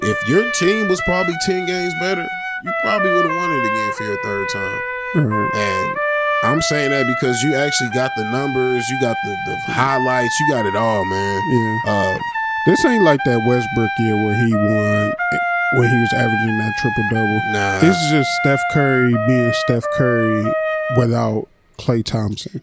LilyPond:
\new Staff \with { instrumentName = "trumpet" } { \time 4/4 \tempo 4 = 91 d''4. e''8 fis''2 | e''8 d''8 c''4 b'2 | c''4 d''4 e''4 fis''4 | g''2. a''4 |
ais''2 a''8 ais''16 a''4~ a''16 | g''2 dis''4 f''4 | g''4 gis''4 g''4 f''4~ | f''4 dis''4 d''4 dis''4 | }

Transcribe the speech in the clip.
If your team was probably 10 games better, you probably would have won it again for your third time. Right. And I'm saying that because you actually got the numbers, you got the, the highlights, you got it all, man. Yeah. Uh, This ain't like that Westbrook year where he won, when he was averaging that triple double. nah. This is just Steph Curry being Steph Curry without Klay Thompson.